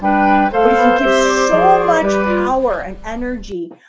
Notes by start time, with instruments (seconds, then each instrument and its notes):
0.00 bassoon G3, clarinet D4, oboe B4, flute G5
0.50 bassoon A3, clarinet A4, oboe C5, flute F5
0.75 bassoon B3
0.99 bassoon C4, clarinet G4, flute E5
1.23 flute D5
1.51 bassoon F3, clarinet G#4
2.00 bassoon G3, clarinet G4, oboe B4
2.25 clarinet F4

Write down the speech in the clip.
But if you give so much power and energy